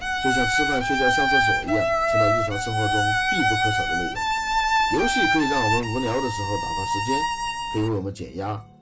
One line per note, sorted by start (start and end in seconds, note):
0.00 0.80 F#5
0.80 1.63 G5
1.67 2.50 E5
2.50 4.15 F#5
4.15 4.98 A5
4.98 5.39 G5
5.39 5.81 A5
5.83 7.89 A#5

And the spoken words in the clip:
就像吃饭、睡觉、上厕所一样，成了日常生活中必不可少的内容。游戏可以让我们无聊的时候打发时间，可以为我们减压，